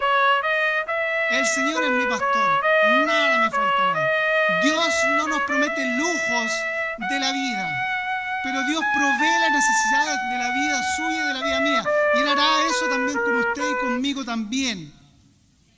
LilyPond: \new Staff \with { instrumentName = "trumpet" } { \time 4/4 \tempo 4 = 137 cis''4 dis''4 e''2 | b'4 cis''4 dis''4 e''4 | cis''4 dis''2 e''4 | cis''8 d''8 e''2. |
fis''1 | gis''4 a''2 fis''4~ | fis''2 e''4 d''4 | cis''4 b'4 ais'4 b'4 | }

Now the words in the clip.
El Señor es mi pastor, nada me faltará. Dios no nos promete lujos de la vida, pero Dios provee las necesidades de la vida suya y de la vida mía. Y Él hará eso también con usted y conmigo también